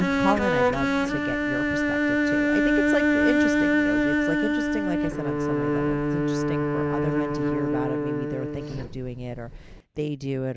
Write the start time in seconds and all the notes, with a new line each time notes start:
0.00 C#4
0.38 B3
0.73 C#4
1.08 D4
5.12 D3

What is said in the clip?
call in. I'd love to get your perspective too. I think it's like interesting, you know, it's like interesting, like I said, on so many levels. It's interesting for other men to hear about it. Maybe they're thinking of doing it or they do it.